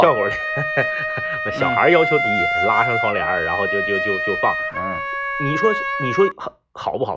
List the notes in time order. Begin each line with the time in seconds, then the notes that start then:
0.04 D#5
1.59 F5
3.13 D#5
4.73 C#5